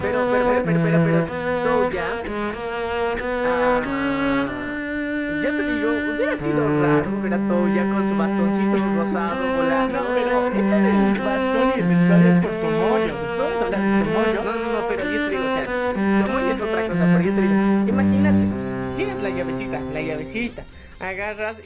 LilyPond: \new Staff \with { instrumentName = "cello" } { \time 4/4 \tempo 4 = 94 b4 e4 b4 ais8 gis8 | ais4 b4 cis'4 d'4~ | d'2 d4 g4~ | g2~ g8 c'4 b8~ |
b8 g4 c'4 f4 a8~ | a8 ais4 g8 a8 ais4 d'8 | c'8 b8 g8 c'8 a8 f8 g4 | g,4 c2. | }